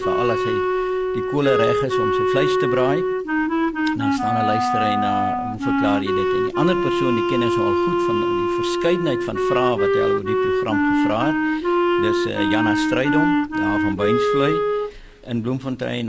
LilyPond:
\new Staff \with { instrumentName = "clarinet" } { \time 4/4 \tempo 4 = 129 fis'2. gis'4 | fis'2. dis'8 e'8 | dis'8 cis'8 b2. | cis'4 fis'4 f'2~ |
f'1 | fis'4 g'4 fis'4 d'4 | dis'4 f'4. dis'4. | d'4 dis'4 gis'2 | }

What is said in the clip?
vir al as hy die kolle reg is om sy vleis te braai? dan staan 'n luisteraar na hoe verklaar jy dit en die ander persoon die kennis al goed van die verskeidenheid van vrae wat hy al oor die program gevra het dis uh, Jana Strydom daar van Beinsvlei in Bloemfontein